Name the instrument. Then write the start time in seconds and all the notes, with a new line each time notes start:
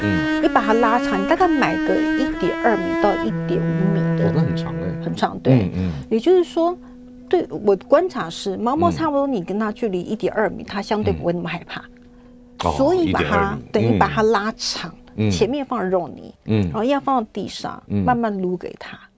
cello
0.00 D#4
0.43 C#4
1.39 D#4
2.33 E4
3.28 E3
5.14 B3